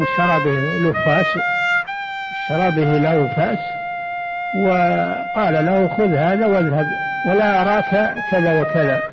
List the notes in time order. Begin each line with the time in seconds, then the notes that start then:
0.00 C5
0.45 C#5
0.93 D#5
1.37 F5
1.86 G5
2.80 F5
6.77 G5
8.15 G#5
8.61 D#5